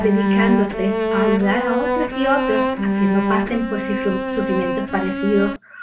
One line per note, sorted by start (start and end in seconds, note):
0.00 0.70 G3
0.72 1.40 A3
1.40 2.10 B3
2.10 2.77 C4
2.77 3.47 G3
3.49 4.88 C4
4.88 5.56 C#4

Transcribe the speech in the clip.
dedicándose a ayudar a otras y otros a que no pasen por sufrimientos parecidos